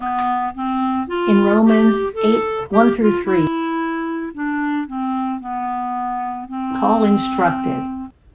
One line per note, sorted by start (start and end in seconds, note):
0.00 0.54 B3
0.54 1.07 C4
1.07 1.61 F4
1.63 2.13 G4
2.13 2.67 A4
2.70 2.97 G4
3.00 3.24 F4
3.24 4.32 E4
4.33 4.87 D4
4.87 5.40 C4
5.40 6.47 B3
6.47 8.10 C4